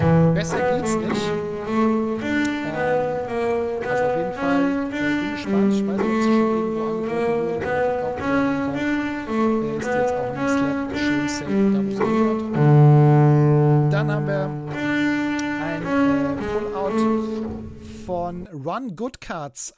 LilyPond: \new Staff \with { instrumentName = "double bass" } { \time 4/4 \tempo 4 = 110 e4 b8 a8 gis4 a4 | d'4 b4 ais4 b4 | cis'4 d'4 g4 a4~ | a4 ais4 b4 cis'4 |
d'4 a4 b4 cis'4 | d'4 g4 a4 d4~ | d2. d'4~ | d'4 cis'4 gis4 a4 | }